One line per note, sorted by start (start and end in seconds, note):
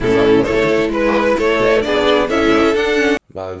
0.00 0.45 A2
0.00 0.46 C#4
0.00 0.42 E4
0.00 0.43 A4
0.43 0.88 A3
0.43 1.81 E4
0.43 0.90 A4
0.43 0.89 C#5
0.88 1.34 G#3
0.88 1.37 B4
0.88 1.38 B4
1.37 1.85 A3
1.37 1.83 A4
1.37 1.81 C#5
1.81 2.29 B3
1.81 2.27 D4
1.81 2.29 G#4
1.81 2.27 D5
2.29 2.74 C#4
2.29 2.75 E4
2.29 3.17 A4
2.29 2.75 E5
2.74 3.17 D4
2.74 2.97 D4
2.74 3.17 F#5
2.97 3.17 C#4